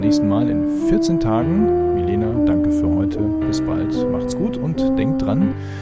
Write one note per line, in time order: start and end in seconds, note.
0.00 0.78 D4
0.78 1.57 E4
1.57 2.33 F4
2.33 3.12 D4
3.15 3.94 D#4
3.94 4.73 B3
4.75 5.52 C4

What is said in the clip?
nächsten Mal in 14 Tagen. Milena, danke für heute. Bis bald, macht's gut und denkt dran,